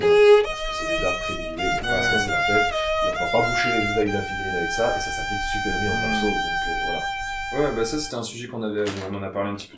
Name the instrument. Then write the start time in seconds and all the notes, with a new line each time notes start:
violin
0.01 G#4
0.44 D#5
1.57 F5
1.83 F#5
2.28 F5
2.71 D#5
3.15 F5
4.06 G5